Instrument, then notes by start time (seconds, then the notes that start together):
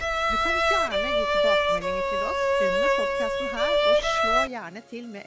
violin
0.00 E5
0.91 D5
1.81 C#5
3.56 D5
4.03 E5